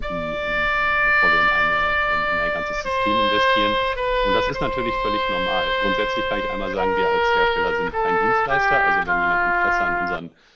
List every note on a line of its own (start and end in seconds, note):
0.01 2.84 D5
2.84 3.96 C5
3.96 4.52 B4
4.53 6.76 C5
6.76 7.89 A#4
7.92 8.49 A4
8.49 9.05 G4
9.06 10.18 F4